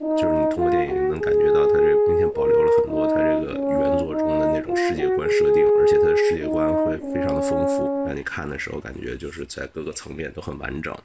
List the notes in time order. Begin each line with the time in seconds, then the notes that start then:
0.00 D#4
0.58 F4
0.87 F#4
1.17 G#4
2.34 A#4
2.87 D#4
3.51 C#4
4.06 D#4
4.67 F4
4.98 F#4
5.21 G#4
6.41 D#4
7.00 C#4